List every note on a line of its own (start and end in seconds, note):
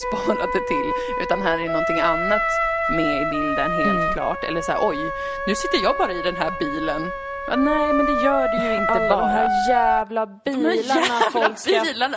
0.00 1.66 B4
1.66 3.32 E5
3.32 4.16 D#5
4.18 7.52 C#5
7.52 8.30 D5
8.30 9.14 E5
9.17 10.00 F#5